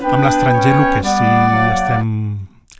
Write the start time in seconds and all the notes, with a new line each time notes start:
0.00 B3 D4 B4 G5
0.53 C#4 C#5
1.01 G3 B3 D5 F#5
1.50 F#3 A#3